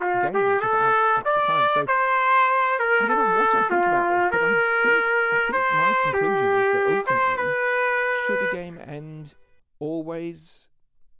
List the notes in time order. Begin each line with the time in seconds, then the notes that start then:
0.00 F4
0.33 G4
0.60 A4
1.24 D5
1.87 C5
2.79 A#4
3.08 A4
3.70 F4
4.31 A#4
5.52 C5
6.13 G4
7.06 C5
7.36 B4